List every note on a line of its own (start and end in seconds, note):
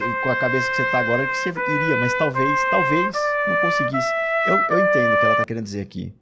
0.00 1.55 C5
1.55 2.33 B4
2.34 3.12 C5
3.13 3.91 D5
3.92 4.69 E5
4.69 5.44 D5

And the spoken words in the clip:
com a cabeça que você tá agora, que você iria, mas talvez, talvez não conseguisse. Eu, eu entendo o que ela tá querendo dizer aqui.